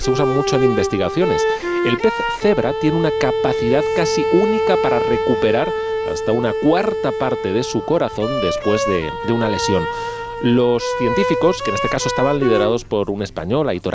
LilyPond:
\new Staff \with { instrumentName = "violin" } { \time 4/4 \tempo 4 = 150 g'2. a'4 | f'4 ais'4 a'2~ | a'1~ | a'1~ |
a'1~ | a'8 d''4 cis''4 ais'4.~ | ais'2. b'4~ | b'4 cis''4 b'4 fis'4 | }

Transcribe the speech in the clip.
se usan mucho en investigaciones. El pez cebra tiene una capacidad casi única para recuperar hasta una cuarta parte de su corazón después de, de una lesión. Los científicos, que en este caso estaban liderados por un español, Aitor